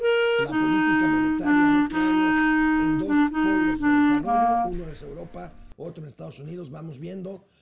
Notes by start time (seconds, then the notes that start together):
0.00 A#4
0.48 D#4
1.41 D4
1.90 D#4
3.05 D4
3.30 D#4
3.78 D4
4.22 A#3